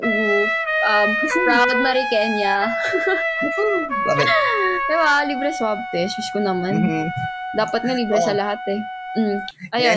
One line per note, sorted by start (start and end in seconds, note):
0.02 0.65 E5
0.65 1.30 D#5
1.30 1.93 B4
1.93 2.57 G#5
2.60 3.89 E5
3.89 5.16 C#5
5.16 9.51 F#5